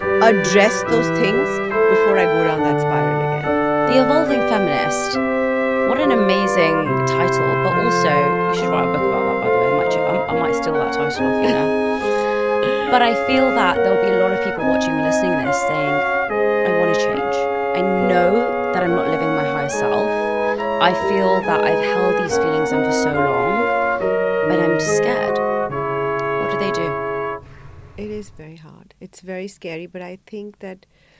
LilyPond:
<<
  \new Staff \with { instrumentName = "trumpet" } { \time 4/4 \tempo 4 = 70 d''4 e''4 c''8 g''8 fis''4~ | fis''4 g''4 e''4 d''4 | c''2 f''2~ | f''8 fis''8 gis''2 f''4 |
fis''4 gis''4 f''4 dis''4 | f''2 fis''4 gis''4 | ais''4 gis''4 fis''4 f''4 | dis''2 cis''2 | }
  \new Staff \with { instrumentName = "horn" } { \time 4/4 b'2 a'2 | d''2 c''4. b'8 | g'4 a'4. ais'8 c''4 | ais'4 gis'4 c''4 cis''4~ |
cis''4 dis''4 cis''4 c''4 | cis''2.~ cis''8 b'8 | cis''8 ais'8 b'4 ais'4 gis'8 cis''8~ | cis''4 c''4 gis'2 | }
  \new Staff \with { instrumentName = "trombone" } { \time 4/4 g'2 e'4 d'4 | a'4 g'2 f'4 | e'4 f'4 c'4 f'8 dis'8 | cis'4 dis'4 gis'2 |
ais'4 dis'4 f'8 fis'8 gis'4~ | gis'2 cis'4 dis'4 | e'4 dis'8 gis'8 cis'8 dis'8 f'4 | ais'4 gis'8 fis'8 e'2 | }
  \new Staff \with { instrumentName = "tuba" } { \time 4/4 g8 fis8 e8 g8 a4 d4 | d'8 c'8 b4 c'4 g4 | c4 f4. g8 a4 | ais4 c'4 gis4 cis'8 c'8 |
ais4 c'4 cis'4 gis4 | cis'4 b4 ais4 gis4~ | gis8 g8 gis4 ais8 c'8 cis'8 ais8 | fis8 dis8 gis4 cis2 | }
>>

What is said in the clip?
address those things before i go down that spiral again The Evolving Feminist. What an amazing title, but also you should write a book about that. By the way, I might, ch- I'm- mm. I might steal that title off you now. but I feel that there will be a lot of people watching and listening to this saying, "I want to change. I know that I'm not living my higher self. I feel that I've held these feelings in for so long, but I'm scared." What do they do? it is very hard it's very scary but i think that